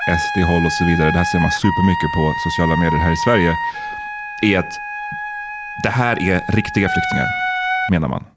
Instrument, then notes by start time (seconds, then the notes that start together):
trumpet
0.00 G#5
1.63 A#5
3.73 G#5
6.86 F#5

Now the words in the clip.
SD-håll och så vidare, det här ser man supermycket på sociala medier här i Sverige, är att det här är riktiga flyktingar, menar man.